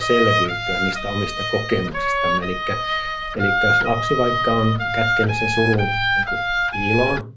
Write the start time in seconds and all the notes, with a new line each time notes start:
0.00 D#5
0.48 F5
0.95 D#5
1.93 C#5
2.41 D#5
3.38 F5
3.84 D#5
4.78 F5
5.28 G#5
5.78 G5
6.26 F5
6.72 G#5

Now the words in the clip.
selviytyä niistä omista kokemuksistamme. Eli, eli jos lapsi vaikka on kätkenyt sen surun niin kuin piiloon